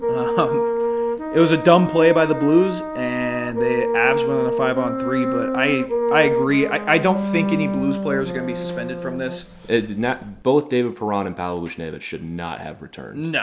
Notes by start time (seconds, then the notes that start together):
0.00 A#3
1.18 D#4
3.54 A#3
4.72 C4
5.88 A#3
6.47 G#3
7.05 G3
8.22 F3